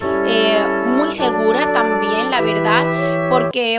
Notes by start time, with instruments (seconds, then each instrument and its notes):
0.00 tuba G3, trombone C#4, horn E4, trumpet A4
1.17 tuba F#3, trombone D4, horn A4, trumpet D5
2.33 tuba E3, trombone G4, horn B4, trumpet E5
2.95 horn C#5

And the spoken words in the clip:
Eh, muy segura también, la verdad, porque